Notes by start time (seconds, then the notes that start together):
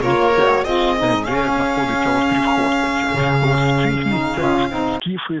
0.00 A#3 F4 A#4 C#5
0.34 F#4
0.63 C4 F4 G#4 D#5
0.96 D#4
1.24 C#4 F5
3.13 C#3
4.07 D#4
4.37 C#4 F4
4.69 C4 D#4